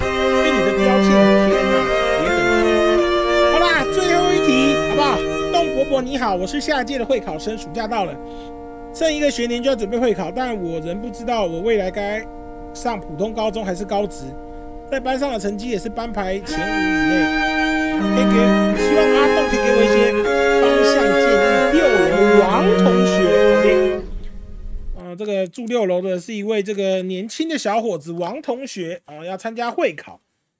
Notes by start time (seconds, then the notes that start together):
0.00 C4 G4 C5 D#5
0.76 G3 D5
1.13 B4
1.50 C4 C5 D#5
1.86 A#3
2.24 A3 F4 F5
2.62 D#5
2.98 A#3 A#4 D5
3.76 D#3 G4 D#5
5.99 A#3 D4 F5
16.48 D#4 G5
17.98 G3 D#5
18.75 C4 G#4 G#5
19.47 G#3 G#4 C5
20.24 C#4 C#5 F5
20.62 D#5
21.00 F5
21.40 C4
21.71 A#3 F#4 F#5
22.10 G#3 G#4 F5
22.48 F#3 A#4 D#5
23.23 G#3 G#4 C5
23.63 F#4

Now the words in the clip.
就你的标签已经贴在那里，也很难了。好啦，最后一题，好不好？邓伯伯你好，我是下届的会考生，暑假到了，剩一个学年就要准备会考，但我仍不知道我未来该上普通高中还是高职，在班上的成绩也是班排前五以内，可以给希望阿栋可以给我一些方向建议。六楼王同学，好的。呃，这个住六楼的是一位这个年轻的小伙子王同学啊、要参加会考。